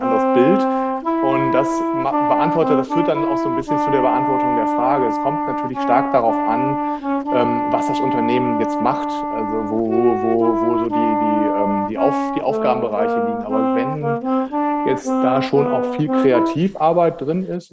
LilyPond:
\new Staff \with { instrumentName = "saxophone" } { \time 4/4 \tempo 4 = 116 c'2 e'2 | d'4 c'8 d'8 e'4 d'4~ | d'2. cis'4 | d'4. cis'8 d'2~ |
d'2. fis'4 | e'4 d'2 cis'4 | a4 ais4 c'4 ais8 c'8 | d'4 c'4 b4 c'8 e'8 | }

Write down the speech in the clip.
anderes Bild. Und das beantwortet, das führt dann auch so ein bisschen zu der Beantwortung der Frage. Es kommt natürlich stark darauf an, ähm, was das Unternehmen jetzt macht, also wo, wo, wo, wo so die, die, ähm, die, Auf, die Aufgabenbereiche liegen. Aber wenn jetzt da schon auch viel Kreativarbeit drin ist,